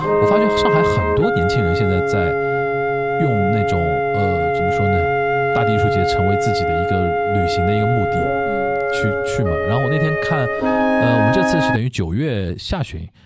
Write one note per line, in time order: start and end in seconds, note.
0.00 1.21 G#3
0.00 1.20 D#4
0.00 11.76 G#4
0.00 1.18 C5
1.20 8.23 C#3
1.20 10.60 C#4
1.20 9.44 F5
8.23 10.58 C#4
9.44 10.62 D#5
10.60 11.76 C4
10.60 11.76 D#4
10.60 11.76 G#5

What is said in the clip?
我发觉上海很多年轻人现在在用那种呃怎么说呢？大地艺术节成为自己的一个旅行的一个目的，嗯，去去嘛。然后我那天看，呃，我们这次是等于九月下旬，